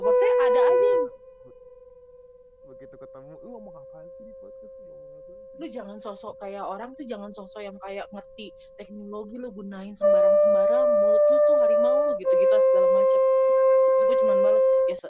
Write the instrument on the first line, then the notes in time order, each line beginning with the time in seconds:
horn
0.00 B4
1.09 C5
10.00 D5
12.24 C5